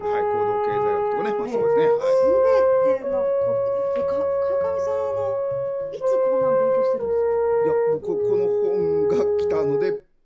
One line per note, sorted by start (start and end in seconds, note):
0.00 1.50 G#4
1.50 2.00 A#4
2.00 3.00 C5
3.00 6.00 C#5
6.00 6.99 C5
6.99 7.99 A#4
8.02 10.00 G#4